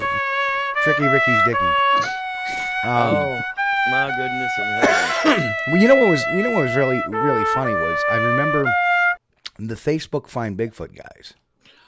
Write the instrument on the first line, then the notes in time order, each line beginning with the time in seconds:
trumpet
0.00 C#5
0.75 D5
1.01 E5
1.52 C#5
2.03 F#5
3.56 G5
4.07 F#5
5.08 E5
7.12 A4
7.63 D5
8.64 F5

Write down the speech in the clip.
Tricky Ricky's Dicky. Um, oh my goodness in heaven! Well, you know what was you know what was really really funny was I remember the Facebook Find Bigfoot guys,